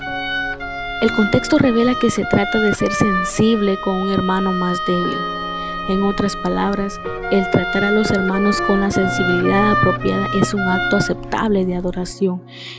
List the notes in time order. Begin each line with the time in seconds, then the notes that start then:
0.00 F#5
0.59 F5
1.63 D#5
2.21 F5
2.79 D5
3.32 D#5
7.21 F5
8.32 D5
8.91 F5
9.43 D5
9.99 D#5
10.56 F5